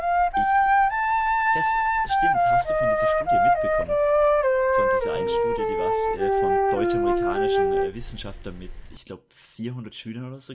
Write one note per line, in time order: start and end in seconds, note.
0.00 0.29 F5
0.33 0.89 G5
0.89 2.07 A5
2.08 2.33 G5
2.33 2.63 F5
2.64 3.23 D#5
3.25 3.55 F5
3.55 3.84 D#5
3.87 4.42 D5
4.42 5.00 C5
5.00 5.58 A#4
5.58 6.17 A4
6.17 6.75 G4
6.75 7.33 F4
7.33 7.92 G4